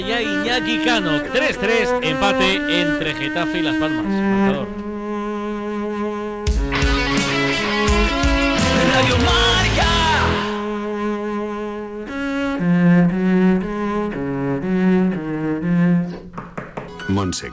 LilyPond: \new Staff \with { instrumentName = "cello" } { \time 4/4 \tempo 4 = 119 c'8 d'8 dis'4 d'8 c'8 b4 | c'4 d'4 dis'2 | g4 gis2.~ | gis4 cis2 gis4 |
cis'4 c'4 ais4 gis4~ | gis1 | cis'4 f4 fis4 gis4 | cis4 fis4 dis4 f4 | }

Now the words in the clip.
y a Iñaki Cano. 3-3, empate entre Getafe y Las Palmas. Marcador. Radio Marca. Monse,